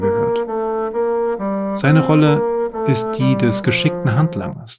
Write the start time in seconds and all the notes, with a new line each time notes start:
0.00 A#3
0.45 A3
0.92 A#3
1.38 G3
1.81 C4
2.24 A#3
2.72 A3
3.18 G3
3.63 F3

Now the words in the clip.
gehört. Seine Rolle ist die des geschickten Handlangers,